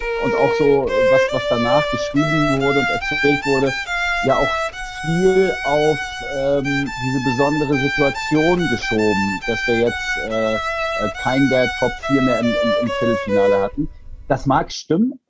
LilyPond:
\new Staff \with { instrumentName = "violin" } { \time 4/4 \tempo 4 = 140 ais'2 c''4 d''4~ | d''4 e''4 f''4 g''4 | a''8 g''8 f''4 e''4 fis''4~ | fis''2.~ fis''8 g''8 |
a''2 g''4 a''8 g''8 | fis''8 g''8 a''4 g''4 fis''4 | e''2 fis''2 | e''4 d''4 cis''4 b'4 | }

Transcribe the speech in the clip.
und auch so, was, was danach geschrieben wurde und erzählt wurde, ja auch viel auf ähm, diese besondere Situation geschoben, dass wir jetzt äh, äh, keinen der Top 4 mehr im, im, im, Viertelfinale hatten. Das mag stimmen.